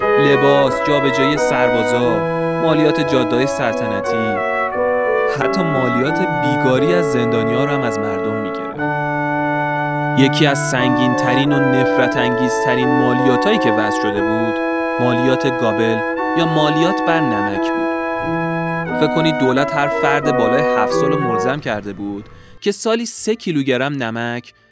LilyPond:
<<
  \new Staff \with { instrumentName = "trumpet" } { \time 4/4 \tempo 4 = 89 dis''4 e''4 fis''4 gis''4~ | gis''2 fis''8 e''8 d''4 | e''4 fis''4 e''2~ | e''4 fis''2. |
a''4 g''4 a''2~ | a''4 gis''2. | a''2 gis''2 | fis''4 e''4 dis''4 cis''4 | }
  \new Staff \with { instrumentName = "horn" } { \time 4/4 b'4. ais'8 b'2~ | b'4 cis''2 b'4 | a'1~ | a'1 |
d''8 c''8 b'4 a'4. b'8 | c''8 b'2.~ b'8~ | b'1~ | b'4. ais'8 b'4. ais'8 | }
  \new Staff \with { instrumentName = "trombone" } { \time 4/4 gis'8 fis'8 e'4 dis'4 e'4~ | e'2 fis'2 | cis'4 d'4 cis'2~ | cis'4 d'2~ d'8 e'8 |
fis'4 e'2 fis'4~ | fis'4 e'2. | fis'2 e'2 | dis'4 e'4 fis'4 g'8 fis'8 | }
  \new Staff \with { instrumentName = "tuba" } { \time 4/4 gis4 cis'4 b4 e4 | e'8 dis'8 cis'8 b8 ais4 b8 a8 | g8 fis8 e8 d8 a2~ | a4 d2. |
d'2 cis'4 d'4 | dis'4 e'2. | dis'2 e'4 e4 | b4 cis'4 b4 e8 fis8 | }
>>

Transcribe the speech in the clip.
لباس، جابجایی سربازا، مالیات جاده‌های سلطنتی، حتی مالیات بیگاری از زندانیا رو هم از مردم می‌گرفت. یکی از سنگین ترین و نفرت انگیز ترین مالیاتایی که وضع شده بود، مالیات گابل یا مالیات بر نمک بود. فکر کنید دولت هر فرد بالای هفت سال ملزم کرده بود که سالی سه کیلوگرم نمک